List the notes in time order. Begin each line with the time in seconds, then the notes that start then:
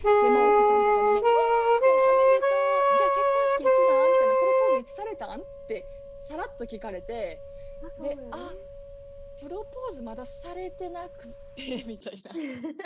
0.03 G#4
1.21 A#4
1.79 C5
2.39 C#5
3.63 C5
4.81 C#5